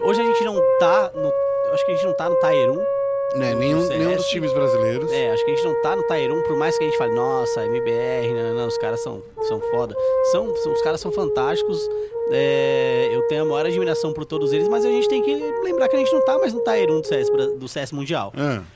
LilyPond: \new Staff \with { instrumentName = "horn" } { \time 4/4 \tempo 4 = 109 ais'4 c''4 cis''2 | c''4 cis''2. | c''4 ais'2.~ | ais'1~ |
ais'4 a'8 ais'8 c''4 ais'4 | gis'2 ais'2~ | ais'2 gis'2 | ais'8 c''4. ais'4 gis'4 | }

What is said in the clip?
Hoje a gente não tá no... Acho que a gente não tá no Tier 1, Né? Do- nenhum, do nenhum dos times brasileiros. é, acho que a gente não tá no Tier 1, por mais que a gente fale, nossa, MBR, não, não, os caras são, são foda. São, são- os caras são fantásticos. é, eu tenho a maior admiração por todos eles, mas a gente tem que lembrar que a gente não tá mais no Tier 1 do CS, do CS Mundial, Ah,